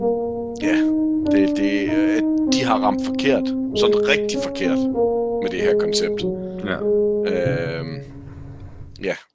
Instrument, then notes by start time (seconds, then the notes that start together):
tuba
0.00 A#3
0.61 D#4
1.25 D4
1.87 D#4
2.46 C4
3.73 G#3
4.33 C#4
4.63 C4
4.94 A#3
5.57 G#3
6.21 F#3
6.79 G#3
7.45 C#3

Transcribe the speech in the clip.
ja, det, det, øh, de har ramt forkert. Sådan rigtig forkert med det her koncept. Ja. Øhm, ja,